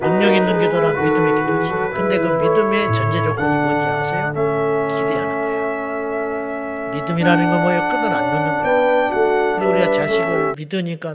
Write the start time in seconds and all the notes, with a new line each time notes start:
0.00 B3 D#4 F#4 B4
0.21 A#3
0.46 G#3 G#4
0.73 E4
0.95 D#3 F#4 A4
1.44 E3 G#4
1.68 F#3 A4
1.92 G#3 E4 B4
2.16 E3
2.38 A3 C#5
2.63 A4
2.87 A2
3.37 D3 D4 F#5
4.33 A3 C#4 E5
7.19 D4 F#5
8.13 C#4
8.63 B3 B4 G5
9.09 A3 F#4 F#5
9.60 G3 B4 E5
10.07 A3 C#4 A4
10.31 G4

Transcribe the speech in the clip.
능력 있는 기도란 믿음의 기도지. 근데 그 믿음의 전제 조건이 뭔지 아세요? 기대하는 거야. 믿음이라는 건 뭐예요? 끈을 안 놓는 거야. 그리고 우리가 자식을 믿으니까